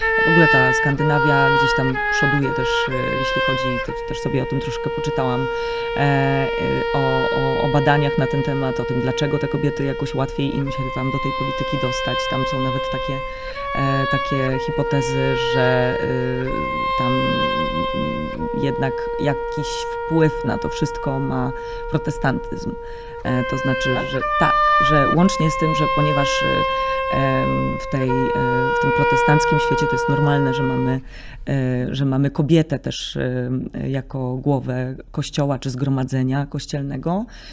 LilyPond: \new Staff \with { instrumentName = "oboe" } { \time 4/4 \tempo 4 = 62 a'4 ais'4 gis'8 ais'8 c''4 | ais'1~ | ais'2. c''4~ | c''2 cis''4 ais'4~ |
ais'4 c''2 ais'4~ | ais'1 | c''4 d''4 c''2~ | c''4 ais'2. | }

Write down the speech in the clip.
W ogóle ta Skandynawia gdzieś tam przoduje też, jeśli chodzi, to, też sobie o tym troszkę poczytałam, e, o, o, o badaniach na ten temat, o tym, dlaczego te kobiety jakoś łatwiej im się tam do tej polityki dostać. Tam są nawet takie, e, takie hipotezy, że y, tam jednak jakiś wpływ na to wszystko ma protestantyzm. E, To znaczy, Tak? że tak, że łącznie z tym, że ponieważ em, w, tej, e, w tym protestanckim świecie to jest normalne, że mamy, e, że mamy kobietę też e, jako głowę kościoła czy zgromadzenia kościelnego,